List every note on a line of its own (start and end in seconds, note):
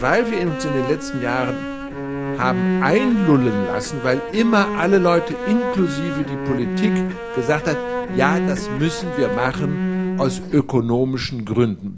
0.00 0.47 A#3
0.47 0.95 C4
0.95 1.91 C#4
1.91 2.40 C#3
2.41 2.87 F#3
2.87 3.11 G#3
3.11 3.35 A#3
3.35 3.83 B3
3.85 4.34 A#3
4.34 4.83 G#3
4.83 5.31 A#3
5.31 5.78 B3
5.78 6.25 C#4
6.25 6.61 C#3
6.62 7.11 F#3
7.12 7.60 A#3
7.60 8.08 B3
8.08 8.56 F#3
8.58 8.80 G#3
8.80 9.03 A#3
9.03 9.51 B3
9.53 10.50 F#3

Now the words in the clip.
Weil wir uns in den letzten Jahren haben einlullen lassen, weil immer alle Leute, inklusive die Politik, gesagt hat, ja, das müssen wir machen aus ökonomischen Gründen.